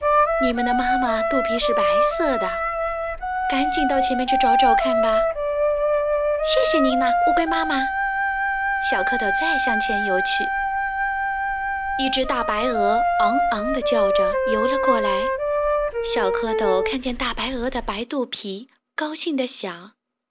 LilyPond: \new Staff \with { instrumentName = "flute" } { \time 4/4 \tempo 4 = 113 d''8 e''8 fis''4 e''4 d''4 | e''2 fis''2 | g''4 e''4 d''2 | dis''4 f''4 g''2~ |
g''1~ | g''2. dis''4 | f''4. dis''8 d''4 c''4~ | c''4 d''4 ais'4 a'4 | }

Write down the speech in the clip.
你们的妈妈肚皮是白色的，赶紧到前面去找找看吧。”谢谢您呢，乌龟妈妈。小蝌蚪再向前游去。一只大白鹅昂昂地叫着游了过来，小蝌蚪看见大白鹅的白肚皮，高兴地想